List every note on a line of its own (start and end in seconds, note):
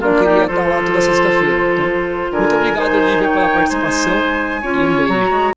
0.00 0.47 A#3
0.00 0.24 D4
0.00 0.23 F4
0.00 0.47 D5
0.23 0.47 D#4
0.23 0.47 G4
0.47 2.31 F3
0.47 2.76 F4
0.47 2.31 A4
0.47 2.32 C5
2.31 2.76 D3
2.31 2.78 A#4
2.31 3.23 G#5
2.76 3.68 D#3
2.76 4.61 D#4
2.76 3.22 C5
3.22 3.69 C#5
3.22 3.69 G5
3.69 4.63 G#3
3.69 4.61 C5
3.69 5.07 G#5
4.61 5.08 C#4
4.61 5.08 F4
4.61 5.53 C#5
5.07 5.30 F#3
5.07 5.53 F#4
5.07 5.53 A#5
5.30 5.53 G#3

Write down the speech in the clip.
não queria estar lá toda sexta-feira. Então, muito obrigado, Lívia, pela participação e um beijo.